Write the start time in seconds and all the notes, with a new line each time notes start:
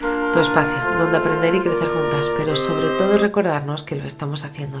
0.00 A#3 D4 F4 A#4
0.79 A3 F4 C5
1.64 A#3 A#4 D5
2.46 C4 G4 C5 D#5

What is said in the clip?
Tu espacio, donde aprender y crecer juntas, pero sobre todo recordarnos que lo estamos haciendo